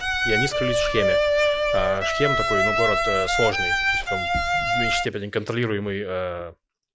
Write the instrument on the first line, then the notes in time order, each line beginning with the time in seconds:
violin
0.00 F#5
0.50 D5
2.00 E5
3.26 F5
3.52 G5
4.06 F5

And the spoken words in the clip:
и они скрылись в Шхеме. А Шхем такой, ну, город сложный, то есть там в меньшей степени контролируемый